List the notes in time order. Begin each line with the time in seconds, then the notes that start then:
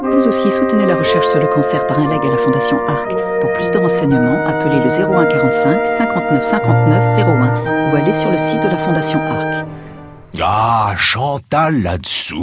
0.00 C4 G4 C5 D#5
1.03 A3 F4
2.04 A#3 A#4 D5
3.04 F#3 A#3 D#5
3.57 F3
4.09 D#3 D#4 F#5
5.10 A#3 F5
6.62 A#2 D4
7.63 D#3 D#4 G5